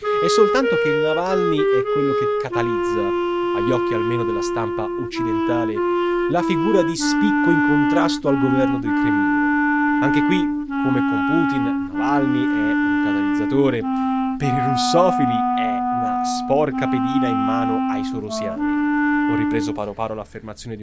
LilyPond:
\new Staff \with { instrumentName = "clarinet" } { \time 4/4 \tempo 4 = 97 gis'4 ais'4 gis'8 g'8 gis'4 | f'1~ | f'16 e'4 f'4 e'4 d'8.~ | d'4~ d'16 cis'4 d'4.~ d'16~ |
d'4~ d'16 cis'2 d'8.~ | d'2~ d'16 c'4 b8.~ | b2. c'4~ | c'4. a8 d'2 | }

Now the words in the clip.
È soltanto che il Navalny è quello che catalizza, agli occhi almeno della stampa occidentale, la figura di spicco in contrasto al governo del Cremlino. Anche qui, come con Putin, Navalny è un catalizzatore. Per i russofili è una sporca pedina in mano ai sorosiani ho ripreso paro paro l'affermazione di